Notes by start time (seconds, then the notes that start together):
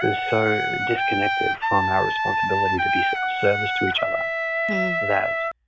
0.00 F#5
0.97 G5
1.61 A5
2.78 G5
3.15 F#5
3.97 E5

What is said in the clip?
so disconnected from our responsibility to be of service to each other Mhm. that